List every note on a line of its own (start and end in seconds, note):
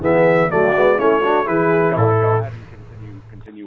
0.00 0.48 E3
0.00 0.49 B3
0.00 0.49 G#4
0.00 0.50 E5
0.49 0.75 F#3
0.49 0.73 A3
0.49 0.97 F#4
0.49 0.98 D5
0.75 0.99 G#3
0.75 0.97 B3
0.97 1.47 A3
0.97 1.22 C#4
0.97 1.21 E4
0.97 1.47 C#5
1.21 1.45 D4
1.21 1.45 F#4
1.45 1.96 E3
1.45 2.42 E4
1.45 1.95 G#4
1.45 1.95 B4
1.96 2.44 A2
1.96 2.44 A4
1.96 2.46 A4